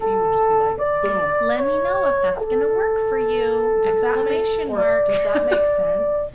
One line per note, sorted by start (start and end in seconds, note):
0.00 0.78 A4
0.78 1.57 D5
1.57 2.36 C#5
2.37 4.74 A4
4.74 6.32 D5